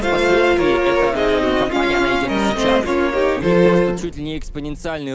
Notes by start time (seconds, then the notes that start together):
0.00 A3 F4 C5 F5
0.56 A#3 A#4 C#5
1.13 C4 D#4 G#4 D#5
1.43 F#4
1.69 C#4 F4 F5
2.27 G3 A#4 D#5
2.54 A3 C4 C5
2.83 A#3 C#4 F4 C#5
3.13 D#4 G4
3.41 F3 F4 A4 C5